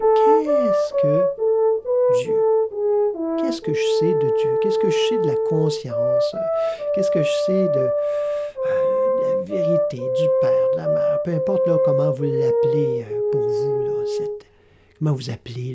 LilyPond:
\new Staff \with { instrumentName = "horn" } { \time 4/4 \tempo 4 = 133 a'4 d''4 cis''4 a'4 | b'4 a'4 gis'4 e'4 | a'1~ | a'4 d''4 e''4 d''4~ |
d''2. c''4~ | c''4 d''4 c''2 | d''4 c''2 ais'4~ | ais'4 gis'2. | }